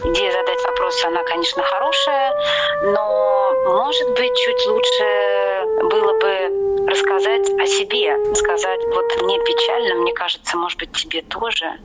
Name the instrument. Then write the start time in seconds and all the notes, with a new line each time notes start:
horn
0.00 B4
1.52 C#5
2.28 D5
3.07 C5
3.85 B4
5.58 A4
6.37 G4
7.87 G#4
8.64 A#4